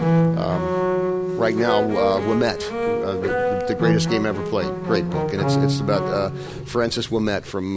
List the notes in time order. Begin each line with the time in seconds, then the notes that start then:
0.00 E3
0.53 F#3
1.62 B3
1.90 A#3
2.18 G#3
2.69 A#3
3.26 B3
3.80 E3
4.07 F#3
4.33 G#3
4.59 F#3
4.85 F3
5.13 D#3
5.40 C#3
5.92 F#3